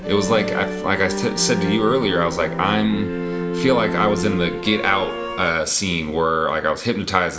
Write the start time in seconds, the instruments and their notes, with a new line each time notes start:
0.00 cello F#3, viola D4, violin A4 D5
0.90 cello G3, violin G4 A#4
1.34 cello F3
1.78 cello E3
1.99 viola C4
2.88 cello F3, violin F4 A4
4.62 viola A#3, cello A#3, violin C#5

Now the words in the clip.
it was like I like I t- said to you earlier. I was like I'm feel like I was in the Get Out uh, scene where like I was hypnotized